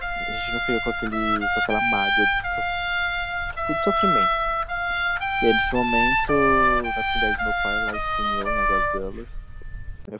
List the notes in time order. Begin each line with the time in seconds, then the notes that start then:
0.00 F5
1.11 E5
1.40 F5
1.69 G5
2.43 F5
3.56 E5
4.68 F5
5.20 G5
5.74 A5
6.28 D5
6.84 G5
7.38 F5
7.92 D#5
8.44 D5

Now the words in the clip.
a gente não fica com, aquele, com aquela mágoa de, sof tipo, de sofrimento. E aí, nesse momento, na comunidade do meu pai, lá em Funhô, em Águas Belas, minha